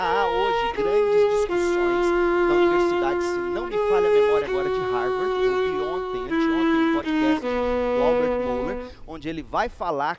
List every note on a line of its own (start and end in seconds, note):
0.00 0.74 A#4
0.75 1.49 G#4
1.49 3.70 F4
3.70 4.44 G#4
4.47 6.29 F#4
6.29 7.03 E4
7.04 7.41 D#4
7.41 8.89 B3